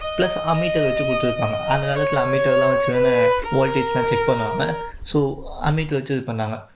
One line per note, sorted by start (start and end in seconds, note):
0.00 1.95 D#5
1.95 2.93 C#5
2.93 3.42 B4
3.43 4.91 A#4